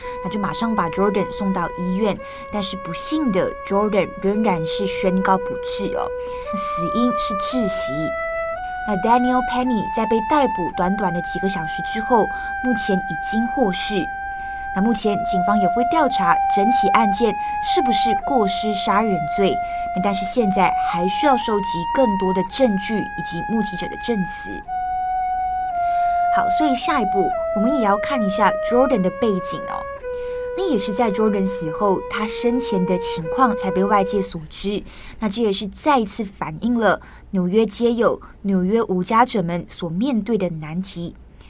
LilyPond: \new Staff \with { instrumentName = "flute" } { \time 4/4 \tempo 4 = 56 b'2 cis''2 | b'2 d''4 e''4 | fis''4 a''4 g''2~ | g''2 f''4 g''4 |
gis''8 g''8 f''2 fis''8 gis''8 | ais''4 gis''2 fis''4 | f''4 fis''8 e''8 dis''4 cis''4 | b'2 ais'4 b'4 | }